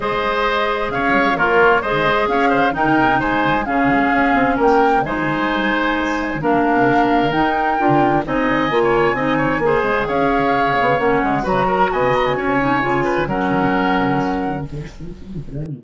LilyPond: <<
  \new Staff \with { instrumentName = "flute" } { \time 4/4 \tempo 4 = 131 dis''2 f''4 cis''4 | dis''4 f''4 g''4 gis''4 | f''2 g''4 gis''4~ | gis''2 f''2 |
g''2 gis''2~ | gis''2 f''2 | fis''4 ais''4 gis''8 ais''16 gis''4~ gis''16~ | gis''4 fis''2. | }
  \new Staff \with { instrumentName = "oboe" } { \time 4/4 c''2 cis''4 f'4 | c''4 cis''8 c''8 ais'4 c''4 | gis'2 ais'4 c''4~ | c''2 ais'2~ |
ais'2 dis''4~ dis''16 cis''8. | dis''8 cis''8 c''4 cis''2~ | cis''4 b'8 ais'8 dis''4 cis''4~ | cis''8 b'8 ais'2. | }
  \new Staff \with { instrumentName = "clarinet" } { \time 4/4 gis'2. ais'4 | gis'2 dis'2 | cis'2. dis'4~ | dis'2 d'2 |
dis'4 f'4 dis'4 f'4 | dis'4 gis'2. | cis'4 fis'2~ fis'8 dis'8 | f'4 cis'2. | }
  \new Staff \with { instrumentName = "bassoon" } { \time 4/4 gis2 cis'4 ais4 | gis4 cis'4 dis'4 gis4 | cis4 cis'8 c'8 ais4 gis4~ | gis2 ais2 |
dis'4 d'4 c'4 ais4 | c'4 ais8 gis8 cis'4. b8 | ais8 gis8 fis4 b4 cis'4 | cis4 fis2. | }
>>